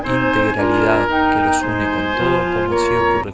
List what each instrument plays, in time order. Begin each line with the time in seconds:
0.00 bassoon C4, clarinet D#4, oboe C5, flute G#5
0.55 bassoon D4, clarinet F4, oboe A#4
1.08 bassoon D#4, clarinet D#4, flute G5
1.61 bassoon G#3, oboe C5, flute G#5
2.15 bassoon F3, clarinet F4
2.68 bassoon A#3, oboe C#5, flute A#5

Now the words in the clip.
integralidad que los une con todo como si ocurre